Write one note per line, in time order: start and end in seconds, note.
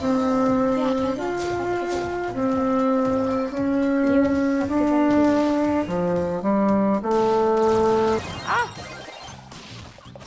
0.00 1.17 C4
1.17 2.33 F4
2.33 3.50 C4
3.50 4.68 C#4
4.68 5.86 D4
5.87 6.42 F3
6.42 7.01 G3
7.02 8.19 A3